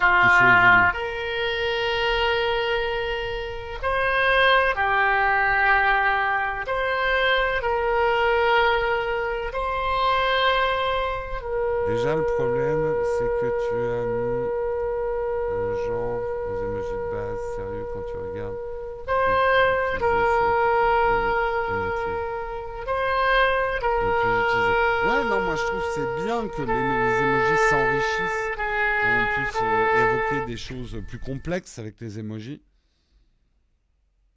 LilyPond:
\new Staff \with { instrumentName = "oboe" } { \time 4/4 \tempo 4 = 63 f'4 ais'2. | c''4 g'2 c''4 | ais'2 c''2 | ais'1~ |
ais'1 | c''4 ais'2. | c''4 ais'2. | a'2 gis'4 a'4 | }